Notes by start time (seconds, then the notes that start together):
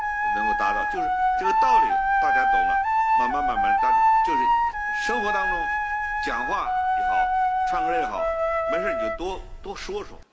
0.00 G#5
0.94 F#5
1.42 A5
1.89 G5
2.83 A5
3.29 F#5
3.54 G5
3.77 A5
4.25 A#5
4.72 G#5
6.61 F#5
8.13 E5